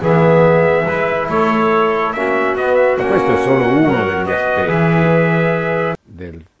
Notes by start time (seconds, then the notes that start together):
0.00 E3 B3 G#4 E5
0.84 G#3 E4 B4
1.28 A3 A4 C#5
2.12 A#3 C#4 F#4 E5
2.55 B3 D#5
2.75 E5
2.99 A#3 C#4 F#5
3.84 F#3 F#4 A#4
4.26 B3 B4 D#5
4.67 E3 G#4 E5